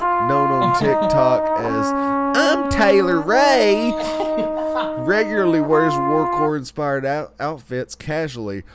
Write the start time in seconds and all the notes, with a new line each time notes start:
0.00 F4
0.81 D#4
1.66 C#4
3.27 D#4
5.70 F4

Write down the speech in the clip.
known on TikTok as I'm Taylor Ray, regularly wears Warcore inspired out- outfits casually.